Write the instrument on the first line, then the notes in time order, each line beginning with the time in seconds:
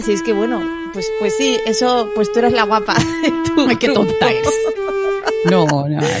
violin
0.02 E4
0.95 A4
1.94 G#4
2.88 E4
3.81 A4
4.75 G4
5.24 A4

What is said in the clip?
Si es que bueno, pues, pues sí, eso, pues tú eres la guapa. Ay, qué tonta eres. No, no,